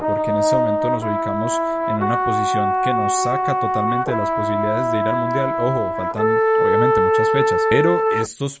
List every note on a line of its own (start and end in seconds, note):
0.00 1.00 D#4
1.00 2.00 E4
2.00 4.07 F#4
4.09 6.16 E4
6.17 8.24 A4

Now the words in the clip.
porque en ese momento nos ubicamos en una posición que nos saca totalmente de las posibilidades de ir al mundial. Ojo, faltan obviamente muchas fechas, pero estos